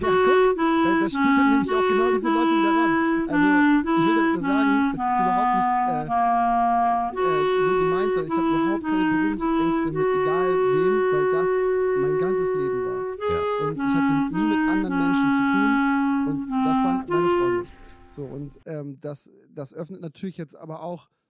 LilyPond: \new Staff \with { instrumentName = "clarinet" } { \time 4/4 \tempo 4 = 109 fis'4 e'4 cis'4 fis'4 | e'2 d'4 e'4 | cis'4 b2 ais4~ | ais4 fis'2 e'4 |
dis'4 e'4 fis'2~ | fis'1 | gis'4 cis'4 dis'4 cis'4~ | cis'2 c'4 f'4 | }